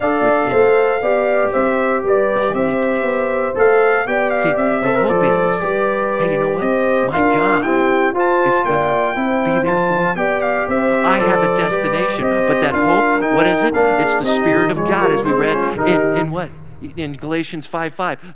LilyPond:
<<
  \new Staff \with { instrumentName = "trumpet" } { \time 4/4 \tempo 4 = 118 f''2. e''4 | d''4 e''2 f''4 | g''8 f''8 e''4 d''2~ | d''4 dis''4 f''4 g''4 |
a''4 g''2 a''4 | g''8 f''8 e''4 d''2 | dis''4 f''4 g''4 f''4 | dis''4 cis''4 c''4 ais'4 | }
  \new Staff \with { instrumentName = "horn" } { \time 4/4 d''4 c''4 d''4 c''4 | b'4 c''2. | d''4. c''4. b'4~ | b'4 c''4 ais'4 g'4 |
c''4 d''4 c''2 | d''4 c''2 b'4 | c''4 ais'2~ ais'8 gis'8 | g'4 f'4 dis'8 f'8 g'4 | }
  \new Staff \with { instrumentName = "trombone" } { \time 4/4 a'2 g'2~ | g'2. a'4 | g'4. a'16 ais'16 a'4 g'4~ | g'2 f'4 c'4 |
f'2 e'4 f'4 | g'2 a'4 g'4~ | g'4 f'4 dis'4 d'4 | dis'4 gis8 ais8 c'8 cis'8 dis'4 | }
  \new Staff \with { instrumentName = "tuba" } { \time 4/4 d'4 a4 b4 c'4 | g4 c'4 b4 a4 | b4 c'4 f4 g4~ | g4 c'4 d'4 e'4 |
f'4 ais4 c'4 f4 | b4 c'4 f4 g4 | c'4 d'4 dis'4 ais4 | c'8 dis8 f8 g8 gis4 dis4 | }
>>